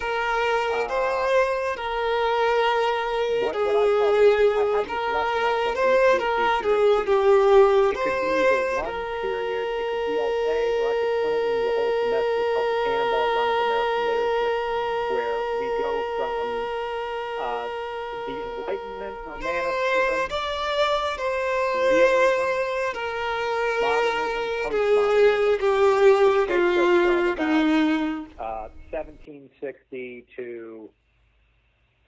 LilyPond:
\new Staff \with { instrumentName = "violin" } { \time 4/4 \tempo 4 = 68 ais'4 c''4 ais'2 | gis'4. ais'4 c''8 ais'8 gis'8 | g'4 c''4 ais'2~ | ais'1~ |
ais'1~ | ais'2 c''4 d''4 | c''2 ais'2 | gis'4 g'4 f'4 dis'4 | }